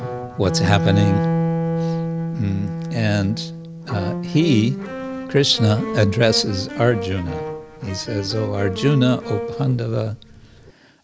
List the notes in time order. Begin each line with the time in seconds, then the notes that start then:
0.00 B2
0.43 E3
3.92 F3
4.37 G3
4.85 C4
5.54 A#3
5.78 A3
6.25 A#3
6.46 C4
6.68 D4
6.89 A#3
7.15 D#4
7.26 D#3
7.87 D#4
8.06 D4
8.31 C4
8.55 A#3
8.75 A3
9.22 A#3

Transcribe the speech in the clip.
what's happening, mm, and uh, he, Krishna, addresses Arjuna. He says, O Arjuna, O Pandava,